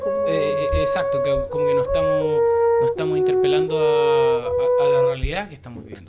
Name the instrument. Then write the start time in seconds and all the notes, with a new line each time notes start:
horn
0.00 C#5
1.49 B4
1.85 C#5
2.21 A#4
2.96 F#4
3.68 A#4
4.42 B4